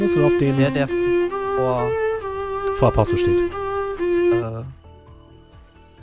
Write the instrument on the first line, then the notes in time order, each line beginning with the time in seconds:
viola
0.00 F4
0.42 C4
0.88 F4
1.30 G4
1.77 A4
2.20 G4
3.06 F4
3.52 G4
3.98 F4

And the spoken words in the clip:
ist oder auf den Der, der vor. Vor Apostel steht? Äh,